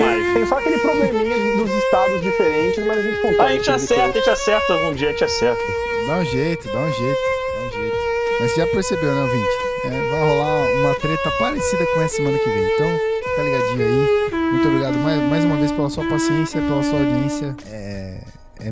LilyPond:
\new Staff \with { instrumentName = "violin" } { \time 4/4 \tempo 4 = 109 f'4 ais'4 a'16 ais'8. c''4 | ais'4 gis'2 cis''8 c''8 | cis''4 ais'2. | c''2 ais'2 |
b'2 ais'4 b'4 | cis''4 b'4 a'2 | b'4 gis'4 e'4 d'4~ | d'4 e'4 d'2 | }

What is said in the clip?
live. tem só aquele probleminha de- dos estados diferentes, mas a gente conta. A gente acerta, a gente acerta algum dia, a gente acerta. Dá um jeito, dá um jeito, dá um jeito. Mas você já percebeu, né, ouvinte? É, vai rolar uma treta parecida com essa semana que vem. Então, fica ligadinho aí. Muito obrigado mais, mais uma vez pela sua paciência, pela sua audiência. É, é